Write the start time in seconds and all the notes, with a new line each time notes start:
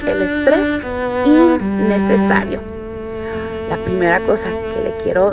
0.00 D4
0.82 B3
1.59 G3
2.44 A3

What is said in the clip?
el estrés innecesario. La primera cosa que le quiero